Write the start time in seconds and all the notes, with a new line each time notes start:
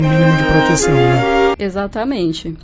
0.00 C4 D#4 C5 G5
0.41 A#4
0.78 C#4 F4 G#4 F5
1.17 G4 A#4